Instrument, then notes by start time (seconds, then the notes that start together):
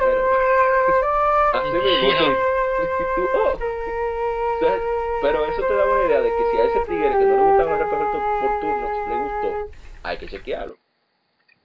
flute
0.00 C5
1.02 D5
1.52 C5
3.59 A#4
5.60 C5
6.08 A#4
6.87 G#4
7.13 G4
7.65 G#4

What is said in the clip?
género. Así mismo, y tú, oh. Entonces, pero eso te da una idea de que si a ese tigre que no le gustaban los RPG por turnos le gustó, hay que chequearlo.